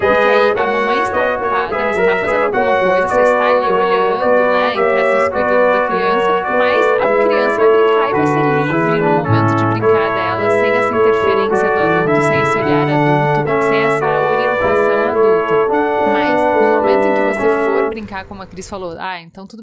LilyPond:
<<
  \new Staff \with { instrumentName = "trumpet" } { \time 4/4 \tempo 4 = 107 dis''4 fis''4 dis''8 cis''8 e''4~ | e''8 fis''4 d''4 cis''4 d''8~ | d''8 e''4 d''4 cis''4 d''8~ | d''8 e''8 d''8 cis''4 b'4.~ |
b'8 a'4 cis''4 e''4 cis''8~ | cis''8 d''4 e''4 fis''4. | e''4 d''2 cis''4 | fis''2 e''2 | }
  \new Staff \with { instrumentName = "horn" } { \time 4/4 b'4 cis''2 b'8 ais'8 | b'8 cis''4 b'4 ais'4 b'8~ | b'8 cis''4 b'4 ais'4 b'8~ | b'4. a'2 gis'8~ |
gis'8 e'4 a'4 b'4 a'8~ | a'1~ | a'4 b'2 a'4~ | a'4 b'2 a'8 g'8 | }
  \new Staff \with { instrumentName = "trombone" } { \time 4/4 gis'4 fis'2 gis'8 ais'8 | gis'8 fis'2.~ fis'8~ | fis'8 g'4 fis'2~ fis'8~ | fis'8 e'2 fis'4 e'8 |
d'8 cis'4 e'2~ e'8~ | e'8 fis'4 e'4. d'4 | cis'4 fis'4 e'2 | d'2. cis'4 | }
  \new Staff \with { instrumentName = "tuba" } { \time 4/4 gis4 ais4 b8 ais8 gis8 fis8 | gis8 ais8 fis8 b4 fis4 b8~ | b8 ais4 b4 fis4 b8 | a8 gis4 a4 d4 e8~ |
e8 a,4 a4 gis4 a8 | g8 fis8 e8 d8 cis8 d4. | a2 gis4 a4 | d'8 cis'8 b8 a8 g4 a4 | }
>>